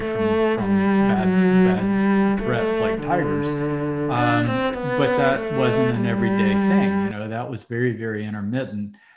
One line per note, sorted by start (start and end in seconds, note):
0.00 0.58 A3
0.58 1.16 G3
1.16 1.76 F#3
1.78 2.38 G3
2.39 2.98 A3
2.98 4.16 D3
4.16 4.46 D4
4.46 4.73 C4
4.73 5.32 B3
5.35 5.94 A3
5.94 7.11 G3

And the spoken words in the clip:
from from bad bad threats like tigers. Um, but that wasn't an everyday thing. You know, that was very very intermittent.